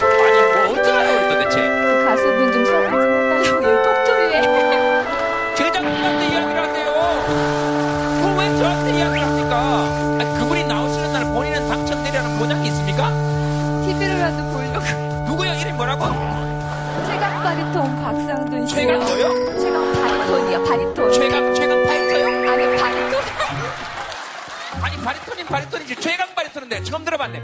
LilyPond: <<
  \new Staff \with { instrumentName = "trumpet" } { \time 4/4 \tempo 4 = 83 e''4 g''4 e''4 d''4 | e''4 fis''4 g''4 e''4 | fis''1~ | fis''1~ |
fis''1~ | fis''1~ | fis''1~ | fis''4 d''2. | }
  \new Staff \with { instrumentName = "horn" } { \time 4/4 c''4 d''4. c''4 b'8 | c''2 b'4 a'4~ | a'1~ | a'1~ |
a'1~ | a'1~ | a'2 b'4 fis'4 | ais'4 fis'2. | }
  \new Staff \with { instrumentName = "trombone" } { \time 4/4 a'4 g'2.~ | g'4 a'4 d'4 e'4 | d'1~ | d'1~ |
d'1~ | d'1~ | d'2. cis'4~ | cis'4 b2. | }
  \new Staff \with { instrumentName = "tuba" } { \time 4/4 a4 b4 c'4 g4 | c'4 a4 b4 cis'4 | d'2 d2~ | d1~ |
d1~ | d1~ | d4 d'4 b4 ais4 | fis4 b2. | }
>>